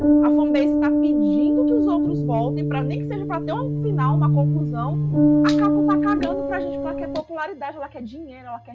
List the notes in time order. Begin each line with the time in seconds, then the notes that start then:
0.00 D4
2.05 D3
5.13 D4
6.19 C#4